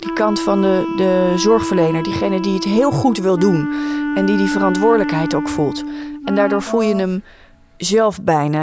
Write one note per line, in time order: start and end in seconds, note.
0.00 3.31 E4
3.31 6.21 D4
6.21 6.62 C#4
6.63 7.04 A3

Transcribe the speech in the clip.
Die kant van de, de zorgverlener. Diegene die het heel goed wil doen. En die die verantwoordelijkheid ook voelt. En daardoor voel je hem zelf bijna.